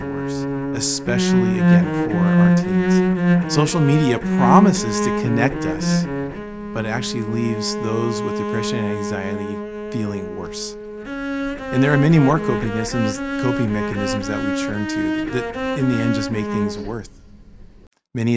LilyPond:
\new Staff \with { instrumentName = "cello" } { \time 4/4 \tempo 4 = 114 cis2 fis4 f8 dis8 | f4 fis4 f8 dis8 ais4 | fis4 gis4 cis8 dis8 f8 cis8 | gis1~ |
gis1~ | gis4 cis'4 c'4 ais8 gis8 | ais8 c'8 cis'4 gis8 c'8 cis'4 | dis'4 ais8 c'8 cis'4 gis4 | }